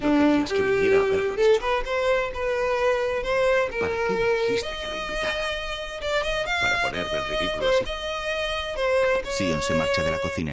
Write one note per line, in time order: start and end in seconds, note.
0.00 0.47 D4
0.48 1.37 G4
1.37 1.60 A4
1.60 1.83 B4
1.85 2.31 C5
2.34 3.23 B4
3.23 3.69 C5
3.71 4.62 A#4
4.62 6.00 D#5
6.01 6.23 D5
6.23 6.46 D#5
6.46 6.92 F5
6.93 7.60 D#5
7.60 7.83 C5
7.85 8.76 D#5
8.76 9.22 C5
9.24 10.39 C#5